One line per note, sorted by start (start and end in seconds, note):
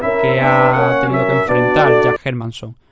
0.00 0.37 C#4
0.00 0.36 E4
0.00 0.39 A#4
0.00 0.72 E5
0.37 0.74 B3
0.37 0.74 D4
0.37 0.75 B4
0.72 1.08 A#3
0.72 1.46 C#4
0.72 1.11 C#5
0.72 1.08 F#5
1.08 1.44 F#3
1.08 1.47 A#4
1.08 1.48 E5
1.46 1.83 B3
1.46 2.16 D4
1.46 2.16 F#4
1.46 2.16 D5
1.83 2.16 A3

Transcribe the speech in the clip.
que ha tenido que enfrentar Jack Hermanson.